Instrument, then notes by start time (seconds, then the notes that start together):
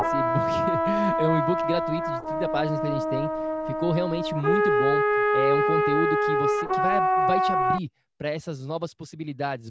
trombone
0.00 E4
2.22 D#4
4.43 G#4
6.68 F#4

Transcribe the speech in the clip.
Esse e-book é um e-book gratuito de 30 páginas que a gente tem. Ficou realmente muito bom. É um conteúdo que você que vai, vai te abrir para essas novas possibilidades.